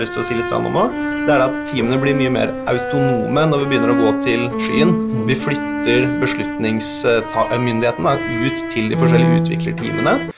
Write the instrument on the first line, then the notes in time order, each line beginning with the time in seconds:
double bass
0.00 F4
0.89 D4
1.82 C4
2.69 B3
3.61 C#4
4.51 A3
5.39 D4
7.17 D#4
8.06 E4
8.92 E3
9.84 E4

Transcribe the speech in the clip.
lyst til å si litt om òg, det er at teamene blir mye mer autonome når vi begynner å gå til skyen. Vi flytter beslutningsmyndigheten ut til de forskjellige utviklerteamene,